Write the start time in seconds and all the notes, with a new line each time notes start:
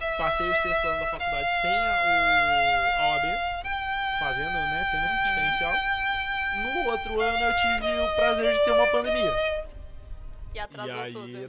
0.00 E5
1.19 F5
3.63 G5
7.19 F5
7.81 D#5
8.42 D5
9.04 D#5